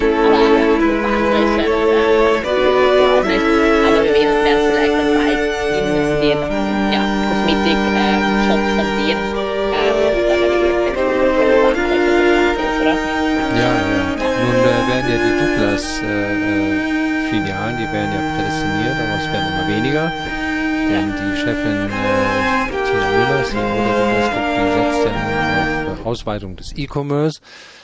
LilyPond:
<<
  \new Staff \with { instrumentName = "violin" } { \time 4/4 \tempo 4 = 74 a'4 b'4 cis''4 d''4 | e''4 fis''2. | g''2.~ g''8 d''8~ | d''4. c''4 f''4 g''8~ |
g''4. gis''2 g''8~ | g''1~ | g''2. gis''4 | g''4 f''2 g''4 | }
  \new Staff \with { instrumentName = "violin" } { \time 4/4 e'2 a'4 b'4 | a'1 | ais'1~ | ais'4. g'8 a'8 ais'4.~ |
ais'4. c''4 ais'4.~ | ais'1~ | ais'2. c''4 | g'4 c''4 ais'2 | }
  \new Staff \with { instrumentName = "viola" } { \time 4/4 cis'4 e'2 fis'4 | e'4 d'2.~ | d'2.~ d'8 g'8~ | g'8 f'4 dis'4 f'4 dis'8~ |
dis'2~ dis'8 f'4 dis'8~ | dis'1~ | dis'1~ | dis'2 d'4 ais4 | }
  \new Staff \with { instrumentName = "cello" } { \time 4/4 a4 gis4 a4 b4 | cis'4 d'2 d4 | g1 | a8 ais4 c'4 d'4 dis'8~ |
dis'8 cis'4 c'4 d'4 dis'8~ | dis'4. dis2~ dis8~ | dis4 dis'4 d'4 c'4 | ais4 gis4 ais4 dis4 | }
>>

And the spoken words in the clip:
Aber ja, so bahnbrechend ähm, fand ich jetzt diese Innovation auch nicht. Aber wir werden es vielleicht dann bald in den ja, Kosmetik-Shops ähm, dann sehen. Ähm, und dann werden wir eh selbst beurteilen können, wie bahnbrechend das Ganze ist, oder? Ja, ja. ja. Nun äh, werden ja die Douglas äh, äh, Filialen, die werden ja prädestiniert, aber es werden immer weniger. Denn ja. die Chefin äh, Tina Müller, CEO der Douglas Group, die setzt ja nun auf äh, Ausweitung des E-Commerce.